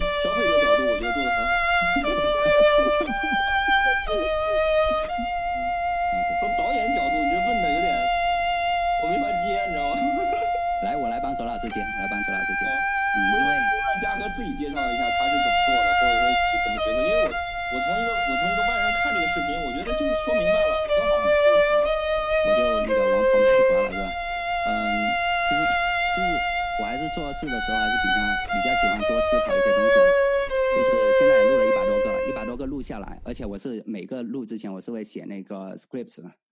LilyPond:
\new Staff \with { instrumentName = "violin" } { \time 4/4 \tempo 4 = 59 d''4 f''4 d''4 g''4 | dis''4 f''2.~ | f''2.~ f''8 g''8~ | g''2~ g''8 f''4.~ |
f''8 dis''8 f''2~ f''8 dis''8~ | dis''8 d''4 dis''4 c''4 f''8~ | f''2. fis''4 | f''8 dis''8 cis''4 c''2 | }